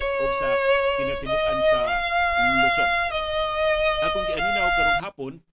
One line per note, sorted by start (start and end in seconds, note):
0.00 1.24 C#5
1.26 1.87 D#5
1.87 3.11 F5
3.11 4.36 D#5
4.38 5.00 F5